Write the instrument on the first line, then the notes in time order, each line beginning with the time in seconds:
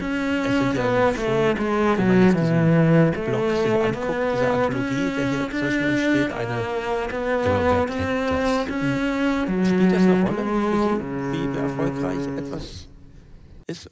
cello
0.00 C#4
0.75 B3
1.16 A3
1.58 G#3
1.98 F#3
2.33 E3
3.15 A3
3.93 B3
4.72 C#4
5.51 D4
6.30 A#3
7.10 B3
7.88 C4
8.68 C#4
9.47 F#3
10.28 G#3
11.00 C#3